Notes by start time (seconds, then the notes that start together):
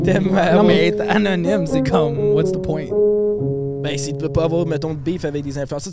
0.00 F3
0.23 F#3
0.47 G#3
1.43 C#4
1.70 C4
1.90 A#3
2.16 G#3
2.40 F#3
2.89 G#3
3.39 C#3